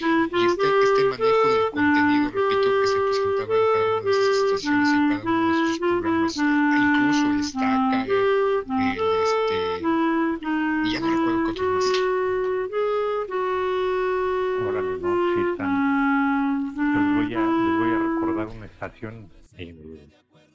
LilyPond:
\new Staff \with { instrumentName = "clarinet" } { \time 4/4 \tempo 4 = 104 e'8 f'8 g'4 a'4 d'4 | g'2 a'4 g'4 | d'4 e'4 f'8 e'8 d'4~ | d'4 c'4 g'4 c'8 a'8~ |
a'4 e'4 dis'4 e'4 | fis'2 gis'4 fis'4~ | fis'2 f'4 cis'4~ | cis'4 d'4 e'2 | }